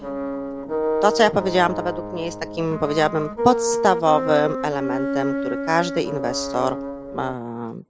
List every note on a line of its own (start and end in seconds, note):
0.00 0.67 C#3
0.67 1.33 D#3
1.33 2.66 G#2
2.69 3.35 G#3
3.35 4.02 A#3
4.03 4.69 C4
4.69 6.02 C#4
6.02 7.34 C#3